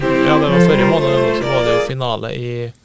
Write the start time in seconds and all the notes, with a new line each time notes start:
0.00 C4 E4 G4 C5
0.46 F3 F4 A4
0.70 G3 A#4
0.94 A3 C5
1.40 A#3 A#4 D5
1.65 G#4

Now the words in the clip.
Ja, det var forrige måned nå, så var det jo finale i